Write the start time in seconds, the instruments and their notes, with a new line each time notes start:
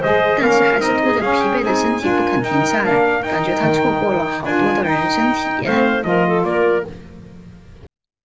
0.00 double bass G#3, saxophone G#4, clarinet C5, trumpet D#5
0.40 double bass A#3, saxophone C#4, clarinet A#4, trumpet F5
0.78 double bass C4, saxophone D#4, trumpet D#5
1.03 clarinet G#4
1.21 saxophone C#4, double bass C#4, trumpet F5
1.40 trumpet G5
1.62 double bass C4, saxophone D#4, trumpet G#5
2.01 double bass D4, saxophone F4, clarinet A#4
2.42 double bass D#4, saxophone D#4, trumpet G5
2.81 double bass A#3, saxophone D4, trumpet F5
3.22 saxophone D#4, double bass D#4, trumpet G5
3.63 double bass D#3
4.44 double bass D4, saxophone F4, trumpet G#5
4.83 saxophone D#4, double bass D#4, trumpet G5
5.64 double bass A3, saxophone C4, clarinet C5, trumpet F5
6.03 double bass F3, saxophone F4, clarinet A#4, trumpet D#5
6.28 clarinet A4
6.43 double bass A#3, clarinet A#4, trumpet D5